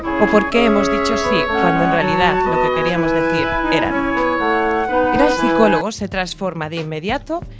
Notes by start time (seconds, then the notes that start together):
0.00 C#3 E4 G#4 C#5
0.51 C#4 G#4 C#5 E5
1.21 B3
1.46 A3 C#4 F#5
1.74 G#3
1.97 F#3 F#4 A5
2.43 B3 D#5
2.73 G#5
2.92 E3 E4 B4
3.41 E4
3.62 D#4
3.89 C#4 C#5
4.14 B3
4.38 A3 F#5
4.88 B3 D#4 B4
5.36 E3 E4 G#5
5.59 D#4